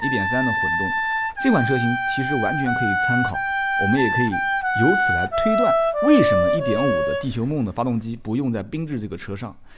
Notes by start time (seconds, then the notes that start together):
0.00 A5
1.35 G5
2.64 F#5
3.32 G5
3.96 A5
4.30 G5
4.62 F#5
5.30 E5
5.93 D5
6.58 C#5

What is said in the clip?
一点三的混动，这款车型其实完全可以参考，我们也可以。由此来推断，为什么1.5的地球梦的发动机不用在缤智这个车上？